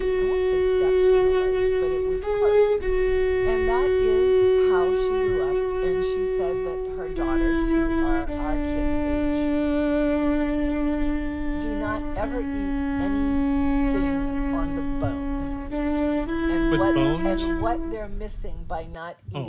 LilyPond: \new Staff \with { instrumentName = "viola" } { \time 4/4 \tempo 4 = 107 fis'1 | gis'4 fis'2.~ | fis'1~ | fis'8. e'2 d'4~ d'16~ |
d'1~ | d'4.~ d'16 cis'2~ cis'16~ | cis'1 | d'4 e'2. | }